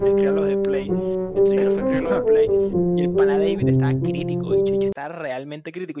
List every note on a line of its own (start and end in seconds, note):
0.00 0.87 G3
0.88 1.33 F#3
1.34 1.79 G3
1.80 2.02 C4
2.02 2.24 B3
2.24 2.46 A3
2.47 2.69 G3
2.73 3.13 F3
3.13 3.58 G3
3.60 4.01 C3
4.01 4.46 F3
4.49 4.93 G3